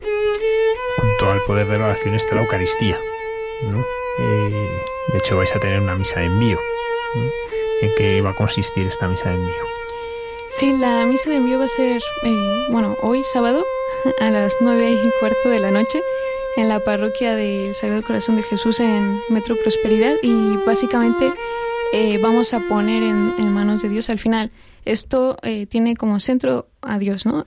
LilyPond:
\new Staff \with { instrumentName = "violin" } { \time 4/4 \tempo 4 = 80 gis'8 a'8 b'4 a'2~ | a'4 b'4 c''2 | ais'2 a'4 ais'4~ | ais'2 c''4 ais'4 |
d''4 c''2.~ | c''1 | ais'2 a'4 g'4 | f'8 ais'4 a'8 f'2 | }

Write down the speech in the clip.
Junto al poder de la oración está la Eucaristía, ¿no? Eh, de hecho vais a tener una misa de envío. ¿no? ¿En qué va a consistir esta misa de envío? Sí, la misa de envío va a ser, eh, bueno, hoy sábado a las nueve y cuarto de la noche en la parroquia del Sagrado Corazón de Jesús en Metro Prosperidad y básicamente eh, vamos a poner en, en, manos de Dios al final. Esto eh, tiene como centro a Dios, ¿no?